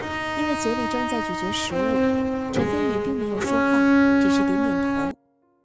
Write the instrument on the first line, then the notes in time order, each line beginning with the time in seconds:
double bass
0.00 D#4
1.70 C4
2.57 G#3
3.44 C#4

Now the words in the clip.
因为嘴里正在咀嚼食物，陈飞宇并没有说话，只是点点头。